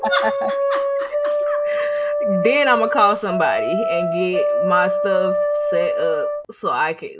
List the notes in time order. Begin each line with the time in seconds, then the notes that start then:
0.00 C#5
1.10 D5
3.27 E5
4.32 D5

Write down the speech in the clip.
then I'm gonna call somebody and get my stuff set up so I can.